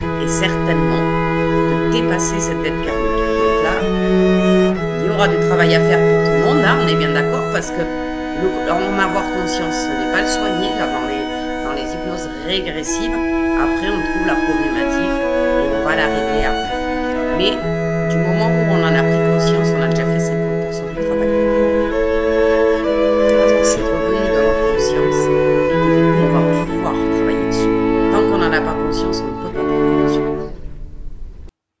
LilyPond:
<<
  \new Staff \with { instrumentName = "violin" } { \time 4/4 \tempo 4 = 63 b'2. cis''4 | dis''4 e''2. | fis''1~ | fis''4. gis''2~ gis''8~ |
gis''8 fis''4. e''2~ | e''2 b'4 cis''4 | d''4 cis''4 b'2 | a'2. fis'4 | }
  \new Staff \with { instrumentName = "violin" } { \time 4/4 gis'2. a'4~ | a'4 b'2.~ | b'1~ | b'2.~ b'8 cis''8~ |
cis''4. b'2~ b'8~ | b'2. a'4 | b'4 a'2 gis'4 | e'2. d'4 | }
  \new Staff \with { instrumentName = "viola" } { \time 4/4 e'1 | fis'4 gis'2. | dis'1~ | dis'4. e'2~ e'8~ |
e'4. dis'4 gis'4.~ | gis'2 e'2~ | e'2 fis'4 e'8 d'8 | cis'2. a4 | }
  \new Staff \with { instrumentName = "cello" } { \time 4/4 e2. a4 | fis4 e2. | b1~ | b4. e'4 dis'4 cis'8 |
b8 a4 b4 e4.~ | e2 gis4 a4 | gis4 a4 d4 e4 | a,2. d4 | }
>>